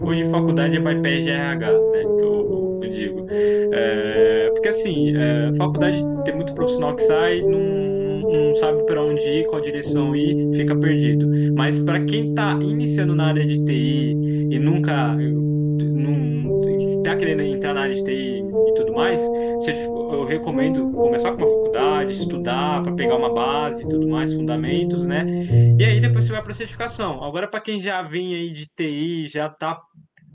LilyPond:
\new Staff \with { instrumentName = "tuba" } { \time 4/4 \tempo 4 = 73 e2 a8 gis8 fis4 | gis4 a4 d4 d'8 cis'8 | b8 a8 g4 a2 | d1~ |
d1 | g2~ g8 a8 ais4~ | ais4 c'8 ais8 a8 g8 f4 | ais4 dis4 f4 ais,4 | }